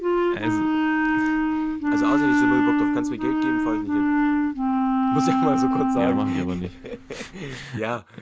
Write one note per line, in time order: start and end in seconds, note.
0.00 0.35 F4
0.39 1.79 D#4
1.79 3.15 D4
3.15 3.84 D#4
3.84 4.53 D4
4.53 6.62 C4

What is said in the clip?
Also, Also Asien hätte ich so null Bock drauf. Kannst du mir Geld geben, fahre ich nicht hin. Muss ich mal so kurz ja, sagen. mache ich aber nicht. Ja,